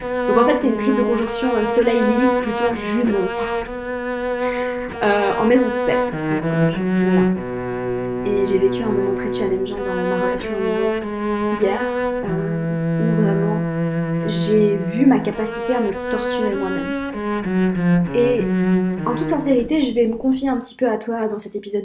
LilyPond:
\new Staff \with { instrumentName = "cello" } { \time 4/4 \tempo 4 = 98 b4 gis4 ais4 b4 | ais8 gis8 ais4 b2 | ais4 b4 dis8 e8 fis4 | b,1 |
b4 a4 gis4 b4 | e1~ | e4 ais4 b4 cis'4 | gis8 fis8 f8 cis8 fis4 dis4 | }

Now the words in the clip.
donc en fait, c'est une triple conjonction Soleil-Lilith-Pluton-Junon. en maison 7, en scorpion. Voilà. Et j'ai vécu un moment très challengeant dans ma relation amoureuse hier, euh, où vraiment j'ai vu ma capacité à me torturer moi-même. Et en toute sincérité, je vais me confier un petit peu à toi dans cet épisode